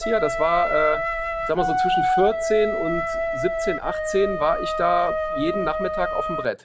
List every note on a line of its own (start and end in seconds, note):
0.00 1.52 E5
1.54 2.29 F#5
2.29 3.81 E5
3.82 6.45 D#5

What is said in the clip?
hier. Das war, äh, ich sag mal so zwischen 14 und 17, 18 war ich da jeden Nachmittag auf dem Brett,